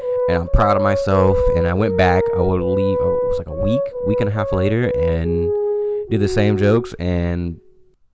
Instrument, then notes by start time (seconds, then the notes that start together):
horn
0.00 B4
0.44 C#5
1.08 B4
1.73 A#4
2.56 B4
3.47 C#5
3.91 B4
4.31 C#5
4.78 B4
5.21 G#4
6.07 F#4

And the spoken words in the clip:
and I'm proud of myself. And I went back. I would leave it was like a week week and a half later and did the same jokes. And